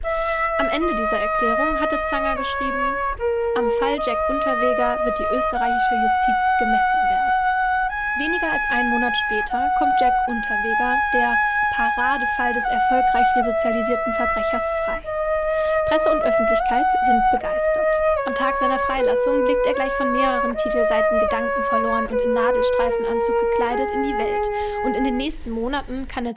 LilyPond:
\new Staff \with { instrumentName = "flute" } { \time 4/4 \tempo 4 = 76 e''4 dis''2 cis''4 | ais'4 dis''2 fis''4~ | fis''2 gis''2 | fis''4 gis''2. |
fis''4 e''2 dis''4~ | dis''8 e''8 fis''4 dis''4 cis''4 | b'4 cis''4 dis''4 cis''4 | b'4 ais'4 gis'2 | }